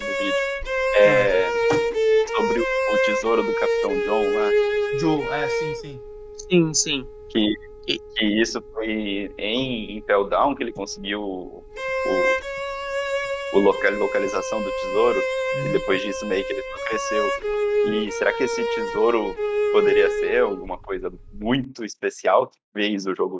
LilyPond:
\new Staff \with { instrumentName = "violin" } { \time 4/4 \tempo 4 = 93 cis''4 c''4 ais'4 a'8 ais'8 | c''4 ais'4 gis'2 | ais'4 gis'2.~ | gis'1~ |
gis'2~ gis'16 c''4 cis''8.~ | cis''4~ cis''16 c''2~ c''8.~ | c''2 cis''4 gis'4 | ais'2 gis'2 | }